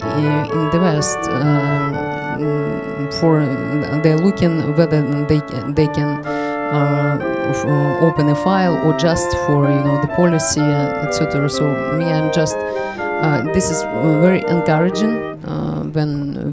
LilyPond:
<<
  \new Staff \with { instrumentName = "trumpet" } { \time 4/4 \tempo 4 = 125 a'8 b'8 cis''4 d''4 e''4 | fis''4 e''2.~ | e''1 | d''4 f''2 g''4 |
a''4 ais''2 a''4 | g''8 ais''8 a''8 g''8 f''2 | e''4 g''4 gis''8 g''8 f''4 | dis''8 f''2~ f''8 dis''4 | }
  \new Staff \with { instrumentName = "horn" } { \time 4/4 e'4 a'2.~ | a'1~ | a'1~ | a'4 d''2 c''4~ |
c''4 d''4 e''4 c''4 | d''4 e''4 d''2 | c''2. f'4 | ais'4 c''4 ais'2 | }
  \new Staff \with { instrumentName = "trombone" } { \time 4/4 cis'8 d'8 e'4 fis'4 e'4 | d'4 cis'2.~ | cis'1 | d'4 a'2 g'4 |
f'2 g'4 f'4~ | f'4 e'4 a'4 g'4~ | g'4 dis'2 d'4 | dis'2 d'4 g'4 | }
  \new Staff \with { instrumentName = "tuba" } { \time 4/4 a,4 a8 gis8 fis8 e8 d8 cis8 | d4 a2.~ | a1 | d4 d'2 e'4 |
f'4 d'4 c'4 f'4 | d'4 cis'4 d'8 c'8 b4 | c'4. ais8 gis8 g8 gis8 f8 | g4 gis4 ais4 dis4 | }
>>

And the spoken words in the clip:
in the West. Uh, mm, for they're looking whether they they can. Uh, uh, open a file or just for you know the policy uh, etc so me i'm just uh, this is uh, very encouraging uh, when